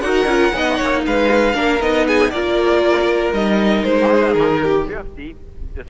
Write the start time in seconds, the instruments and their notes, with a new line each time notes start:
0.00 cello D#4, viola F#4, violin A#4 F#5
0.25 cello C#4, viola F4
0.53 cello B3, viola D#4, violin D#5
0.76 cello A#3, violin C#5
1.06 cello G#3, violin B4 F5
1.53 cello A#3, viola D4, violin A#4
1.80 cello B3, viola D#4, violin D#5
2.07 violin G#4 G#5
2.30 cello A#3, viola F4, violin A#4 D5
3.32 cello G3, viola D#4, violin D#5
3.83 cello G#3, violin C5
4.09 violin G#4
4.33 cello D#3, violin A#4
4.62 violin G4